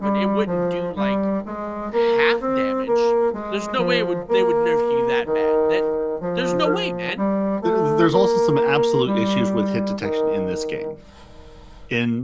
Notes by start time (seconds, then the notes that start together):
0.00 G3
0.45 F3
0.95 G3
1.45 G#3
1.91 A#3
2.40 C4
2.86 A#3
3.32 G#3
3.77 F3
4.28 A#3
5.25 D#3
6.20 F3
7.16 G3
7.61 A3
8.11 A#3
9.05 G3
10.00 D#3